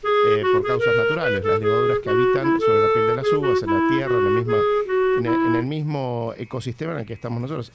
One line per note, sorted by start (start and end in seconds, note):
0.03 0.40 G#4
0.40 0.60 F#4
0.62 0.79 G#4
0.79 1.19 A#4
1.21 1.41 B4
1.42 1.61 A4
1.61 2.01 G#4
2.04 2.40 F#4
2.40 2.59 E4
2.59 3.19 A4
3.20 3.40 G#4
3.40 3.60 F#4
3.64 4.02 E4
4.02 4.43 F#4
4.45 4.85 G#4
4.85 5.22 F#4
5.22 5.63 E4